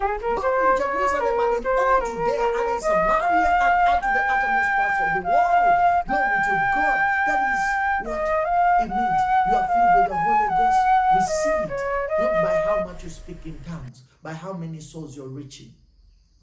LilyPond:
\new Staff \with { instrumentName = "flute" } { \time 4/4 \tempo 4 = 149 gis'8 ais'8 c''4 cis''4 ais'4 | c''4 ais'2 dis''4 | f''2 g''2~ | g''4 f''2 g''4~ |
g''1 | dis''4 f''4 fis''2 | f''4 gis''4 fis''2 | dis''4 cis''4 dis''2 | }